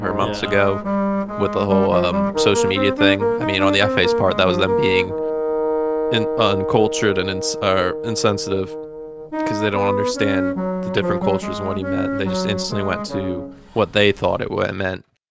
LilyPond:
\new Staff \with { instrumentName = "bassoon" } { \time 4/4 \tempo 4 = 142 gis,4 gis4 g4 gis4 | g8 f8 g8 dis8 ais8 c'8 d'8 ais8 | dis'8 d'8 c'8 ais8 gis8 f8 ais4 | dis1~ |
dis1~ | dis2 dis'4 b4 | cis'4 fis4 f8 fis8 gis4 | cis'4 fis4 gis4 cis4 | }